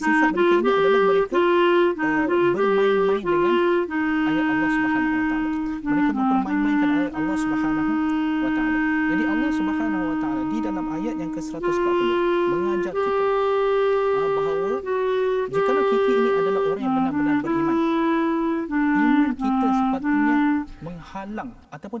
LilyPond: \new Staff \with { instrumentName = "clarinet" } { \time 4/4 \tempo 4 = 93 dis'8 f'8 g'4 f'4 dis'8 f'8 | g'4 f'4 dis'2~ | dis'4 d'8 c'8 d'4 dis'4~ | dis'1~ |
dis'2 f'2 | g'2. fis'4 | g'2 c'8 d'8 e'4~ | e'4 d'4 c'4 d'4 | }